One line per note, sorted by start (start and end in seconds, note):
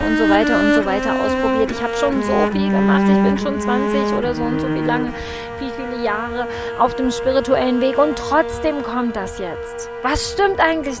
0.00 0.41 D#4
0.41 0.83 D4
0.83 1.67 C4
1.70 2.12 A#3
2.13 2.51 G#3
2.51 3.36 G3
3.38 4.23 G#3
4.23 5.08 D#3
5.09 10.98 A#3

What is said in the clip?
und so weiter und so weiter ausprobiert. Ich habe schon so viel gemacht. Ich bin schon 20 oder so und so viel lange, wie viele Jahre auf dem spirituellen Weg und trotzdem kommt das jetzt. Was stimmt eigentlich